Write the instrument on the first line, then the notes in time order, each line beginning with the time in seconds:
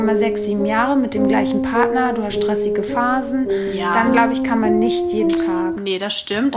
tuba
0.00 G#3
0.57 C#4
1.16 C4
1.73 A#3
2.32 G#3
2.87 C#4
3.44 G3
4.04 C4
4.64 F4
5.18 E4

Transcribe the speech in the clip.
wir mal sechs, sieben Jahre mit dem gleichen Partner, du hast stressige Phasen. Ja. Dann glaube ich, kann man nicht jeden Tag. Nee, das stimmt.